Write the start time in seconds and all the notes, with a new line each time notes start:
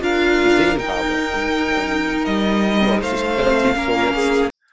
0.00 D4 F4 A#4 F5
0.77 D#4 G5
2.25 G3 D#5
3.00 A3 C5 F5
3.38 C4
3.74 A#3 C#4 A#4
4.14 G#4